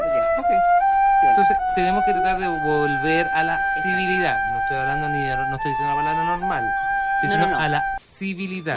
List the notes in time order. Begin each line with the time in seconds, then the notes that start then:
0.00 E5
0.41 F5
0.79 G5
1.58 F#5
2.39 G5
5.57 A5
6.40 G5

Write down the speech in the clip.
los llevaron. Ok. Entonces, tenemos que tratar de volver a la civilidad. No estoy hablando ni de, no estoy diciendo la palabra normal. Estoy No, diciendo no, no. a la civilidad.